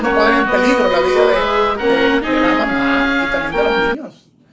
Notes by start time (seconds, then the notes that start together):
0.00 A#3 C#4 F#4 C#5
0.45 B3 D#5
0.89 F#4 B4
1.14 A#3
1.32 G#3 G#4 E5
1.76 A#3 C#4 A#4 F#5
2.21 C4 D#4 G#4 D#5
2.61 C#4
2.68 F5
3.51 A#3 A#4 G5